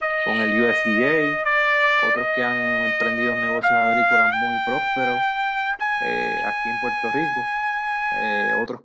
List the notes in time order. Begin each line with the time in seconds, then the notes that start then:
0.01 D#5
1.45 D5
2.16 D#5
3.62 F5
4.31 G5
5.79 G#5